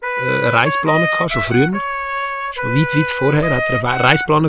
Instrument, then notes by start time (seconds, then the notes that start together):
trumpet
0.01 B4
0.63 C#5
0.86 D#5
1.30 E5
1.50 F#5
1.72 C#5
2.56 B4
3.41 D#5
3.86 F#5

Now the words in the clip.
äh, einen Reisplan gehabt, schon früher. Schon weit, weit vorher hat er einen Reisplan